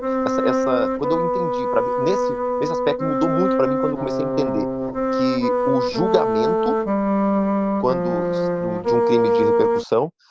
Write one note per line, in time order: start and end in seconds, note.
0.00 0.98 C4
1.01 2.97 B3
2.97 3.94 C4
3.94 4.92 C3
4.93 5.40 C4
5.40 5.89 B3
5.93 6.85 A3
6.85 7.83 G3
7.87 8.83 F3
8.83 9.81 A#3